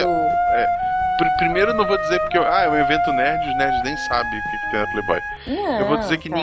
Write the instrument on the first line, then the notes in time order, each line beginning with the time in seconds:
flute
0.00 F5
0.77 F#5
1.52 D#5
2.30 F5
3.44 F#5
3.84 G#5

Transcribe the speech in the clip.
Totoro. Pr- Primeiro, eu não vou dizer porque ah, é um evento nerd, os nerds nem sabem o que, que tem na Playboy. Não, eu vou dizer que cara.